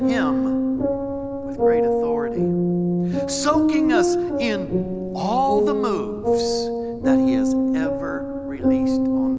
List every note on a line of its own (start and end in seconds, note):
0.00 0.78 C4
0.80 1.58 C#4
1.58 2.35 A#3
2.35 3.12 F3
3.12 3.51 C#4
3.53 3.92 D#4
3.92 4.29 F4
4.29 4.68 C#4
4.71 5.47 F#3
5.47 6.23 G#3
6.23 7.01 A#3
7.03 7.81 C4
7.81 8.59 C#4
8.62 9.37 C4